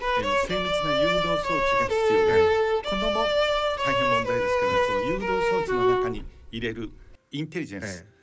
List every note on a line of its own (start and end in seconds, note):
0.00 0.23 B4
0.23 0.46 C#5
0.49 1.43 D5
1.43 1.89 C#5
1.89 2.83 A4
2.83 3.77 D5
3.77 4.24 C#5
4.24 5.18 B4
5.20 5.67 A#4
5.67 6.14 F#4